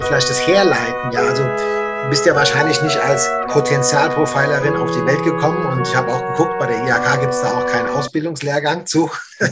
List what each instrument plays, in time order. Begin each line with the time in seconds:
0.00 tuba B3, trombone F#4, horn B4, trumpet D#5
1.14 tuba G#3, trombone G#4, trumpet E5
2.31 tuba A#3, trombone F#4, horn C#5, trumpet F#5
2.86 trumpet E5
3.44 tuba B3, horn B4, trumpet D#5
4.59 tuba E3, trombone G#4, trumpet C#5
5.76 tuba F#3, trombone F#4, horn A#4
6.91 tuba B3, horn B4, trumpet D5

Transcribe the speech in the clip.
vielleicht das herleiten. Ja, also du bist ja wahrscheinlich nicht als Potenzialprofilerin auf die Welt gekommen und ich habe auch geguckt, bei der IHK gibt es da auch keinen Ausbildungslehrgang zu.